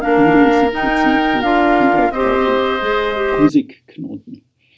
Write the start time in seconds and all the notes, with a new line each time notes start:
0.00 A#3 D4 A#4 F5
0.70 D#4 G5
1.41 D4 F4 F5
2.10 C4 G4 C5 D#5
2.80 G#3 G#4
3.15 G4